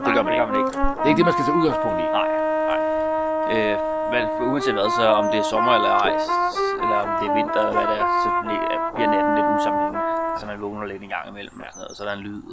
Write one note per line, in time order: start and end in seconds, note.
0.00 0.24 C#4
0.24 0.48 D#4
0.48 0.72 C4
0.72 0.97 C#4
0.98 1.19 D#4
1.19 1.67 F4
1.69 4.58 D#4
4.58 4.83 G4
4.83 5.06 F4
5.06 5.54 D#4
5.56 6.04 F4
6.06 6.27 D#4
6.27 6.52 F4
6.55 6.79 G4
6.79 7.03 F4
7.04 7.26 E4
7.26 7.46 D4
7.46 7.71 E4
7.73 7.83 F4
7.83 7.95 E4
7.99 8.45 F4
8.45 8.93 E4
8.96 9.93 D4
9.93 10.41 E4